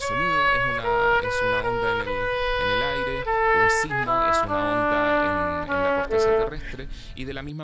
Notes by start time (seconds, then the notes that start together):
0.00 C#5
0.83 A#4
1.22 B4
1.63 A#4
2.05 B4
3.25 A4
3.89 G#4
4.06 E4
4.47 D4
5.66 C#4
6.09 A3